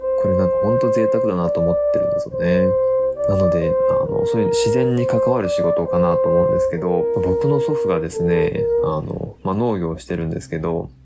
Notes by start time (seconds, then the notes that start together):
0.00 C5
1.38 D5
2.31 C5
3.15 D5
3.60 C5
4.05 A#4
4.96 C5
5.41 D5
5.84 C5
6.74 A#4
8.12 A4
8.53 A#4